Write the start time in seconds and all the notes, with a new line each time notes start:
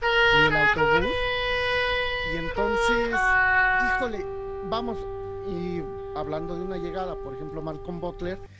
0.01 A#4
0.50 G#4
0.76 A#4
1.00 B4
2.55 A#4
3.11 F#4
4.10 G4